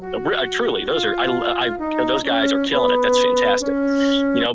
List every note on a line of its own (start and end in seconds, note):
0.00 0.89 F#4
0.89 1.79 F4
1.79 2.23 D#4
2.23 2.68 C#4
2.71 3.59 B3
3.59 4.46 C#4